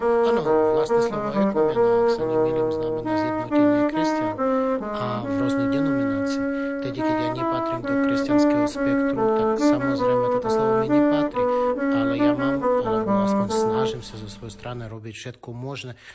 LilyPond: \new Staff \with { instrumentName = "bassoon" } { \time 4/4 \tempo 4 = 138 ais4 dis4 ais8 gis8 g8 dis8 | ais4 dis2 dis'4 | d'4 dis'4 c'4 gis4 | cis'1 |
dis'4 e'4 cis'4 d'4 | cis'4 a4 d'8 cis'8 b4 | a4 d'4 b4 cis'4 | d'8 cis'8 b8 a8 g4 a4 | }